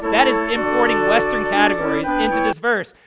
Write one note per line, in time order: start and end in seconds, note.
0.00 0.51 A3
0.00 0.50 E4
0.00 2.02 A4
0.00 0.52 C#5
0.53 1.51 D3
0.53 1.79 F#4
0.53 2.03 D5
1.51 1.76 D4
1.79 2.04 C#4
1.79 2.03 E4
2.02 2.53 B3
2.02 2.28 D4
2.02 2.27 B4
2.02 2.53 G5
2.28 2.53 E4
2.28 2.53 C#5